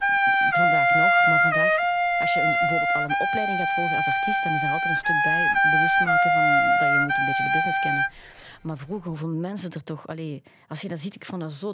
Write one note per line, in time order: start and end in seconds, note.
0.00 0.52 G5
0.52 1.51 F5
1.51 1.77 D#5
1.77 3.07 F5
3.09 5.03 G5
5.03 5.54 G#5
5.54 6.06 G5
6.06 7.08 F5
7.08 8.12 G5